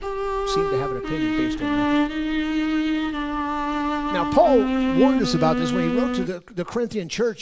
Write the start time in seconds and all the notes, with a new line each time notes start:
0.02 G4
1.03 D#4
1.60 D4
2.09 D#4
3.13 D4
4.43 C4
5.22 B3